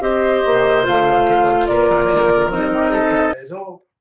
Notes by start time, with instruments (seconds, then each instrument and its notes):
0.00 bassoon C4, clarinet G4, oboe C5, flute D#5
0.45 bassoon A#3
0.83 bassoon A3, clarinet F4, flute F5
1.66 bassoon A#3, oboe A#4, flute D5
2.50 bassoon C4, clarinet D#4, flute D#5
2.91 oboe A4